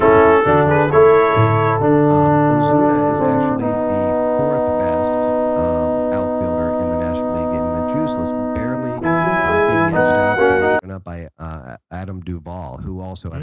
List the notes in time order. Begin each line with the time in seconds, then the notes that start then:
0.00 A3 C#4 E4 A4
0.44 D3 D4 F#4
0.68 G#4 B4
0.90 A3 E4 A4 C#5
1.34 A2
1.80 D3 D4 F#5
2.68 D4
3.19 C4
3.59 B3 D#4 B4
9.01 E3 E4 G#5
9.24 F#3
9.47 G#3
9.71 E3
9.91 B3 D#4 F#5
10.36 A#3 C#4 F#4
10.61 D#4